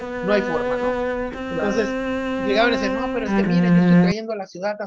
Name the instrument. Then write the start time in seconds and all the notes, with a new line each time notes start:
cello
0.00 B3
1.33 C4
3.27 G3
3.46 F3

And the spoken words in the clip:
no hay forma, ¿no? Entonces, llegaban y decían, no, pero es que mira, yo estoy trayendo a la ciudad a